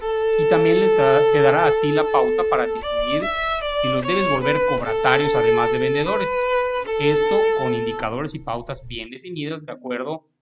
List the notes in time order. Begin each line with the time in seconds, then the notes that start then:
0.00 A4
2.82 D5
3.21 E5
3.61 D5
4.03 C#5
4.40 B4
4.85 A4
6.04 B4
6.86 A4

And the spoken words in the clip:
y también te dará a ti la pauta para decidir si los debes volver cobratarios además de vendedores. Esto con indicadores y pautas bien definidas de acuerdo